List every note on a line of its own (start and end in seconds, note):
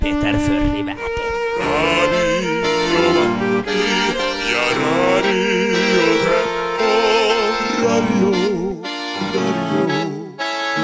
0.00 0.96 D4
0.96 1.92 A#4
1.94 2.41 C5
2.41 2.89 A#4
2.89 3.37 F4
3.39 3.63 G4
3.64 3.89 G#4
3.89 4.12 A#4
4.12 4.35 C5
4.35 8.71 A#4